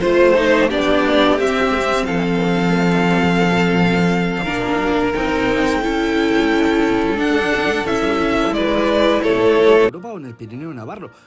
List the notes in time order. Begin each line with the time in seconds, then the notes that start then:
0.00 A3 F4 C5
0.35 D#4
0.68 B3 D4 G4 D5
1.38 C4 E5
2.05 F3 A4 F5
4.43 A#3 D4 A#4
5.13 C4 D#4 G5
5.81 C#4 E4 A4
7.16 D4 F#5
7.84 C#4 E4 E5
8.51 G#3 B4 D5
9.22 A3 A4 C#5